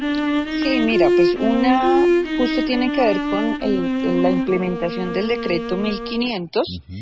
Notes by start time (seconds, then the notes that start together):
0.00 D4
0.45 D#4
0.91 F4
1.36 C4
1.82 F4
2.24 D#4
2.70 D4
3.59 C4
4.46 A#3